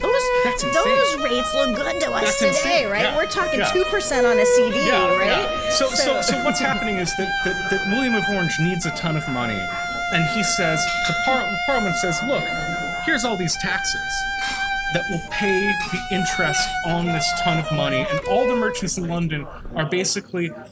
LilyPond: \new Staff \with { instrumentName = "violin" } { \time 4/4 \tempo 4 = 102 b'4 cis''4 dis''4 cis''4~ | cis''4 dis''2 b'4 | cis''4 dis''4 f''2 | g''2. f''4~ |
f''1~ | f''2. g''4~ | g''2 gis''4 fis''4~ | fis''4 f''4 dis''8. cis''16 b'4 | }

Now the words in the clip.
Those, That's those rates look good to us That's today, insane. right? Yeah. We're talking Yeah. 2% on a CD, yeah, right? yeah. So, so, so, what's happening is that, that, that William of Orange needs a ton of money, and he says the Par- Parliament says, "Look, here's all these taxes that will pay the interest on this ton of money, and all the merchants in London are basically